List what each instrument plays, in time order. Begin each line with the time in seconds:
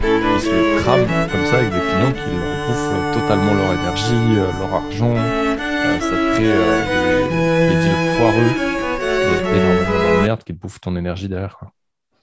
0.00 cello A2, viola C#4, violin E4 A4
0.21 viola D4, violin B4
0.41 cello A3, viola E4, violin A4 C#5
0.64 cello G#3
0.83 cello F#3, viola F#4, violin D5
1.05 cello E3, viola C#4, violin E5
1.27 cello D3, viola D4, violin F#5
1.70 cello A3, viola C#4, violin E5
2.14 cello D3, viola D4, violin F#5
5.14 cello A3, viola C#4, violin E5
5.57 cello D4, viola D4, violin F#5
5.99 cello C#4, viola E4, violin E5
6.43 cello A3, violin C#5 F#5
6.85 cello B3, viola D#4, violin B4
7.29 cello E3, viola E4, violin G#5
8.14 cello E4
8.35 cello D#4
8.55 cello C#4, violin C#5
8.80 cello B3
8.98 cello A3, viola F#4, violin F#5
9.23 cello G#3
9.40 cello F#3, viola A4, violin E5
9.84 cello G#3, viola G#4, violin B4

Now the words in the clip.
qui se crament comme ça avec des clients qui leur bouffent totalement leur énergie, leur argent. ça te crée des, des, deals foireux et énormément d'emmerdes qui te bouffent ton énergie derrière.